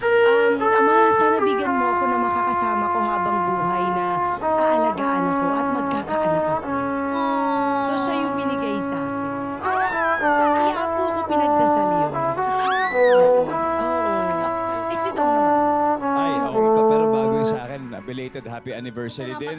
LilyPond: \new Staff \with { instrumentName = "trombone" } { \time 4/4 \tempo 4 = 109 ais'4 a'4. g'8 f'4~ | f'1 | dis'4 cis'2 dis'4 | cis'1~ |
cis'4. fis'8 e'8 d'4 e'8~ | e'8 d'4. e'8 fis'4 b8~ | b8 e'2. d'8~ | d'4 cis'4 a2 | }